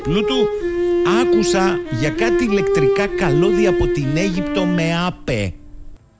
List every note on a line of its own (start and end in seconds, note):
0.00 0.60 G#4
0.60 1.85 F4
1.85 2.16 D#4
2.16 2.46 F4
2.46 3.08 G4
3.08 4.01 F4
4.01 4.33 D#4
4.34 4.97 D4